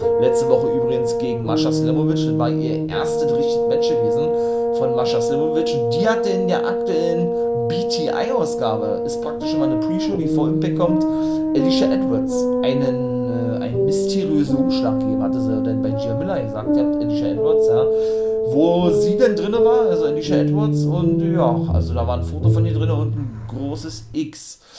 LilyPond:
\new Staff \with { instrumentName = "tuba" } { \time 4/4 \tempo 4 = 83 ais2 dis2 | ais1~ | ais1~ | ais4 dis'4 dis4 dis'4 |
c'4 b2 g4 | c'2 cis'4 d'4 | a2 gis4 a4 | d4 e4 e,4 a,4 | }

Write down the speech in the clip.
Letzte Woche übrigens gegen Mascha Slimovic. Das war ihr erstes richtiges Match gewesen von Mascha Slimovic. Und die hatte in der aktuellen BTI-Ausgabe, ist praktisch mal eine Pre-Show, die vor Impact kommt, Alicia Edwards einen, äh, einen mysteriösen Umschlag gegeben, hatte sie dann bei Gia Miller gesagt, habt Alicia Edwards, ja, wo sie denn drin war, also Alicia Edwards und ja, also da war ein Foto von ihr drin und ein großes X.